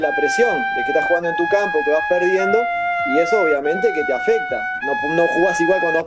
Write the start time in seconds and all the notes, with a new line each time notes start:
0.00 G5
1.22 G#5
2.38 F5
3.63 F#5
4.80 G#5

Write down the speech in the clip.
la presión, de que estás jugando en tu campo, que vas perdiendo, y eso obviamente que te afecta. No, no jugás igual cuando vas